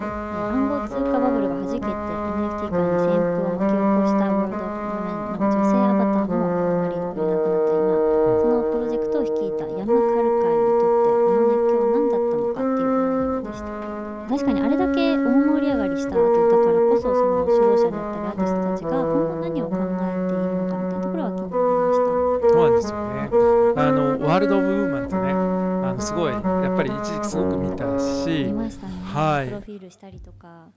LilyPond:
\new Staff \with { instrumentName = "bassoon" } { \time 4/4 \tempo 4 = 67 gis4 cis4 gis4 f4 | g4 gis4 g4 f4 | dis2. ais4~ | ais2 c'4 gis4 |
cis'2 ais4 b8 ais8 | gis8 fis8 e4 fis2 | b4 ais8 gis8 ais8 c'8 cis'4 | fis4 gis8 fis8 gis8 fis,8 cis4 | }